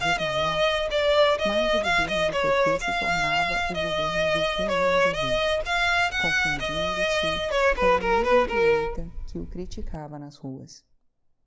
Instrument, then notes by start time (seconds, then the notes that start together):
violin
0.00 F5
0.18 D#5
0.90 D5
1.38 D#5
1.83 F5
2.08 D#5
2.32 C#5
2.80 F5
3.74 D#5
4.68 C#5
5.13 D#5
5.65 F5
6.11 F#5
6.59 D#5
7.51 C#5
7.76 B4
8.00 A#4
8.24 B4
8.48 A#4